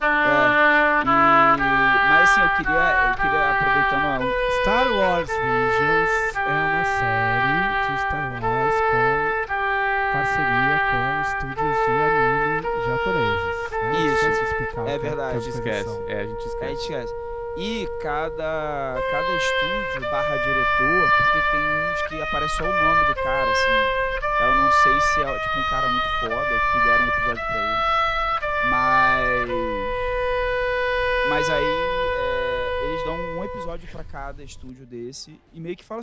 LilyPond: \new Staff \with { instrumentName = "oboe" } { \time 4/4 \tempo 4 = 57 d'4 e'8 g'4 fis'8 g'4 | b'4 a'4 g'2 | a'4 g'2 a'4 | ais'4 a'4 ais'2~ |
ais'2 c''4 d''4~ | d''4 dis''8 d''8 c''4 d''4 | dis''4 d''4 e''4 d''4 | b'1 | }